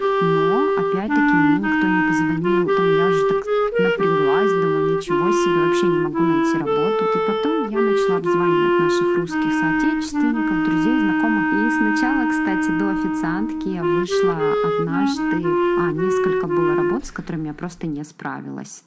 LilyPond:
\new Staff \with { instrumentName = "clarinet" } { \time 4/4 \tempo 4 = 113 g'2 d'4 dis'4~ | dis'8 f'8 g'4. gis'8 ais'8 g'8~ | g'4. f'2 e'8~ | e'8 a'2 g'4 f'8~ |
f'4. dis'4. d'8 dis'8~ | dis'1~ | dis'2 f'8 g'8 gis'4 | cis'8 dis'8 f'4 fis'4 f'4 | }